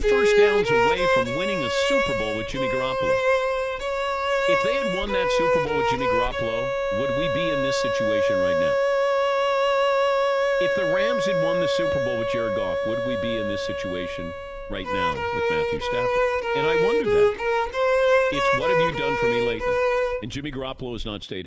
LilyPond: \new Staff \with { instrumentName = "violin" } { \time 4/4 \tempo 4 = 95 gis'4 ais'8 c''8 cis''2 | c''2 cis''2 | b'4 ais'8 b'8 cis''2~ | cis''1~ |
cis''1~ | cis''2.~ cis''8 b'8 | ais'4 b'4 ais'4 gis'8 ais'8 | c''4 cis''8 b'8 ais'4 b'4 | }